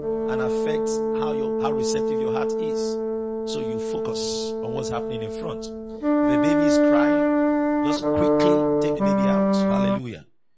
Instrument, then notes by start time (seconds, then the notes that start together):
bassoon
0.00 A3
6.00 D4
8.00 D3
8.98 G3